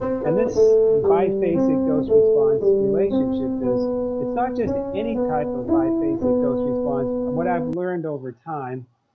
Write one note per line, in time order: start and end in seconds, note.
0.00 0.23 C4
0.23 0.49 B3
0.54 1.03 A3
1.03 1.54 G3
1.54 2.05 C4
2.08 2.60 A3
2.61 3.10 G3
3.10 3.62 C4
3.62 4.65 B3
4.66 5.14 C#4
5.14 5.66 B3
5.68 6.19 E4
6.21 7.73 B3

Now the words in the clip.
and this biphasic dose response relationship is it's not just any type of biphasic dose response. What I've learned over time